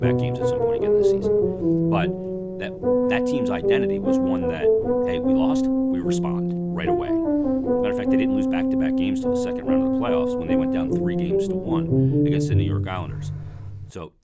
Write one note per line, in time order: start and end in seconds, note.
0.01 0.40 B2
0.40 0.59 B3
0.59 0.79 A#3
0.80 1.00 G#3
1.00 1.20 G3
1.22 1.40 G#3
1.40 1.60 F#3
1.60 2.01 E3
2.01 2.81 F#3
2.82 3.62 B3
3.62 4.02 G3
4.04 4.41 C4
4.41 4.61 B3
4.61 4.81 A3
4.84 5.23 B3
5.23 6.03 C4
6.03 6.84 F3
6.87 7.07 F4
7.07 7.25 E4
7.25 7.43 D4
7.43 7.63 C4
7.66 8.05 B3
8.05 9.23 C4
9.23 9.63 B3
9.66 10.06 C4
10.06 10.46 B3
10.48 10.88 C4
10.90 11.29 F3
11.29 11.47 G3
11.47 11.66 F#3
11.66 11.86 E3
11.90 12.10 C3
12.10 12.50 D3
12.50 12.90 G2